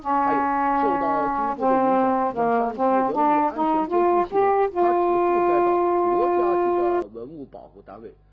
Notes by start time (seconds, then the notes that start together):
0.00 C#4
1.57 C4
2.33 A#3
2.75 C4
3.12 D4
3.53 D#4
3.87 F4
4.30 G4
4.70 F4